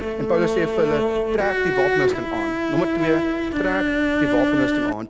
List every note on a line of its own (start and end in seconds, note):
0.00 1.39 A3
1.39 2.09 F#4
2.13 3.52 E4
3.52 4.93 D4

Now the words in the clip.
En Paulus sê vir hulle, trek die wapenrusting aan. Nommer 2, trek die wapenrusting aan.